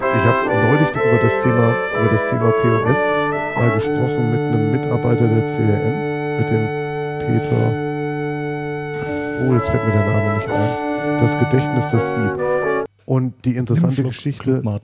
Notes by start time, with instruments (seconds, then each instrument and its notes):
0.00 tuba C4, trombone E4, horn G4, trumpet C5
0.46 tuba B3, trombone D4, trumpet D5
0.94 tuba A3, trombone A4, horn C5, trumpet E5
1.19 tuba G3
1.42 tuba F#3, trumpet D5
1.89 tuba G#3, trombone E4, horn B4
2.39 tuba A3, horn A4, trumpet C#5
2.62 tuba G3
2.82 tuba F#3, trombone D4, trumpet D5
3.08 tuba D3
3.32 tuba A3, trumpet E5
3.58 trombone C#4
3.81 tuba D3, trombone D4, trumpet F#5
9.06 tuba D4
9.49 trombone E4
9.55 tuba C#4, trumpet E5
10.46 tuba D4, trombone D4, trumpet F#5
10.97 tuba D3
11.91 tuba A#3, trombone C#4, horn F#4
12.37 trombone B3, tuba B3, trumpet D5
12.62 tuba A3, trombone C#4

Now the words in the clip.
Ich habe neulich über das, Thema, über das Thema POS mal gesprochen mit einem Mitarbeiter der CRN, mit dem Peter. Oh, jetzt fällt mir der Name nicht ein. Das Gedächtnis, das Sieb. Und die interessante Geschichte,